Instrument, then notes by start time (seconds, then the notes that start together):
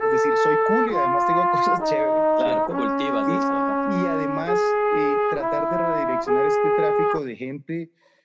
trombone
0.00 A4
0.90 F4
1.80 D#4
2.70 C#4
4.47 G#4
5.38 E4
6.26 G#4